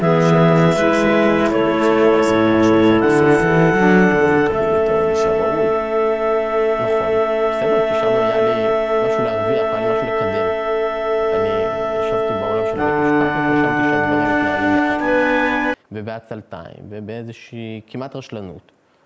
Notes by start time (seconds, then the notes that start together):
0.00 E3 B3 G#4 E5
0.75 G#3 E4 B4
1.50 A3 A4 C#5
2.27 A2
3.00 D3 F#5
3.40 E3
3.73 F#3 D4
4.12 D3
4.49 A3 C#4 E5
12.74 D3 D4 F#5
14.25 D4
14.99 B3 B4 G#5